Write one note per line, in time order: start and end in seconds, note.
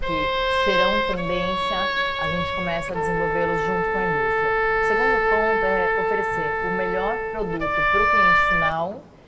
0.02 1.17 C5
1.17 2.91 C#5
2.94 7.60 A4
7.60 8.72 D5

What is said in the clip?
que serão tendência, a gente começa a desenvolvê-los junto com a indústria. Segundo ponto é oferecer o melhor produto para o cliente final